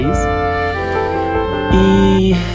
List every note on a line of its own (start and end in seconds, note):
0.00 0.73 D3
0.00 0.74 A4
0.00 1.10 D5
0.00 0.73 F5
0.73 1.44 E3
0.73 1.09 G4
0.73 1.46 G5
1.09 1.46 E4
1.09 2.19 C5
1.44 2.17 F#3
1.44 2.19 D4
1.44 2.19 A5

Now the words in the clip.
isso. E